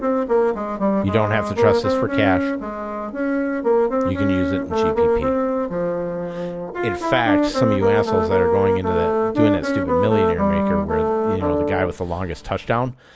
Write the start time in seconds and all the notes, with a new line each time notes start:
0.00 C4
0.28 A#3
0.54 G#3
0.79 G3
1.06 G#3
1.55 A#3
1.82 C4
2.06 C#4
2.60 G#3
3.12 C#4
3.63 A#3
3.89 C4
4.13 C#4
4.69 A3
4.94 A#3
5.20 C4
5.69 F3
6.74 F4
7.00 E4
7.25 D4
7.54 C4
7.80 A#3
8.05 A3
8.29 A#3
8.82 A3
9.34 D4
9.61 C#4
9.86 B3
10.08 A3
10.37 G3
10.87 A3
11.39 D3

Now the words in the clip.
You don't have to trust this for cash. You can use it in GPP. In fact, some of you assholes that are going into that doing that stupid millionaire maker where the, you know the guy with the longest touchdown,